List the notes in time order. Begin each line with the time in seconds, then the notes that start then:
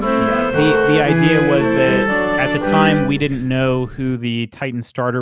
0.00 A3 C4 E4 C5
0.29 B3
0.53 D#3 A3 F#4
1.05 E3 E4 G#4 B4
1.56 A3 A4 C5
1.85 G3
2.07 F#3 D4 D5
2.60 G3 G4 B4